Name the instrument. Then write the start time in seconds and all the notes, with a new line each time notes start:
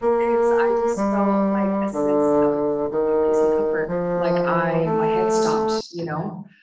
bassoon
0.00 A#3
0.95 G3
1.92 D3
2.90 D#3
3.87 F3
4.84 A3